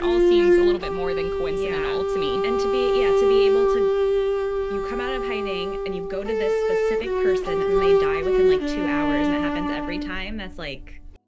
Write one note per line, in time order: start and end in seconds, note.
0.00 0.78 F4
0.80 6.25 G4
6.25 7.03 A4
7.03 7.42 F#4
7.45 8.21 G4
8.21 8.59 F#4
8.59 10.15 D4